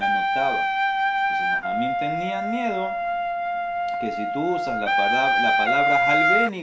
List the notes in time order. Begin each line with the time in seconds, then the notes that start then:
0.00 G5
1.61 F5
4.85 G5
5.66 F5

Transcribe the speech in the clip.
anotaba. Entonces, mí tenían miedo que si tú usas la palabra, la palabra halbeni